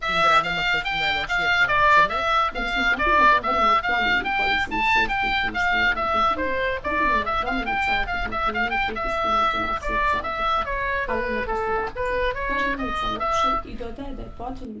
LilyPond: \new Staff \with { instrumentName = "oboe" } { \time 4/4 \tempo 4 = 141 e''4 f''4 g''4 f''4 | d''4 e''4 f''4 d''4 | e''4 f''4 g''4 a''4 | g''4 f''4 e''4 c''4 |
d''4 e''8 f''8 g''4 f''8 e''8 | f''8 g''8 e''2 d''4 | e''4 cis''4 b'4 a'4 | b'4 cis''4 dis''4 e''4 | }